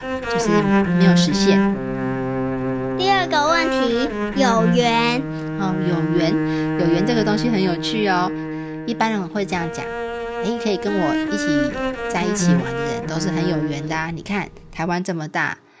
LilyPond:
\new Staff \with { instrumentName = "cello" } { \time 4/4 \tempo 4 = 138 c'8 ais8 gis8 g8 f4 g4 | c1 | c'4 ais8 gis8 g8 f8 dis4~ | dis1~ |
dis1~ | dis2 ais2~ | ais4 dis'4 d'4 c'8 ais8 | gis8 f8 ais4 dis2 | }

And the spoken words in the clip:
就是没有实现。第二个问题，有缘哦，有缘，有缘这个东西很有趣哦。一般人会这样讲，哎，可以跟我一起。在一起玩的人都是很有缘的。你看台湾这么大